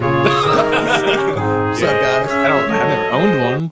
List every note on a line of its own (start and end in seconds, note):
0.00 0.44 C#3
0.00 0.43 F4
0.00 0.89 G#4
0.00 0.43 C#5
0.43 1.34 D#3
0.43 1.12 D#4
0.43 1.33 A#4
0.92 1.37 G4
1.12 1.34 C#4
1.34 1.79 G#2
1.34 1.81 C4
1.34 1.80 D#4
1.34 1.80 G#4
1.79 2.24 G#3
1.79 2.68 G#4
1.79 2.24 C5
1.79 2.25 D#5
2.24 2.71 C#4
2.24 3.13 C#5
2.24 2.69 E5
2.68 3.16 F#3
2.68 3.14 A4
2.68 3.59 D#5
3.13 3.60 G#3
3.13 3.37 G#4
3.13 3.58 C5
3.37 3.60 F#4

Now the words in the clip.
and he's just like, "What's up, guys?" I don't. I've never owned one,